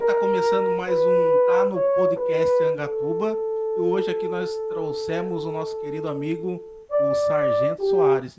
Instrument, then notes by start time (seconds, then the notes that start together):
horn
0.00 A#4
0.87 B4
1.73 C#5
2.16 B4
2.79 A4
6.89 D5
7.79 G4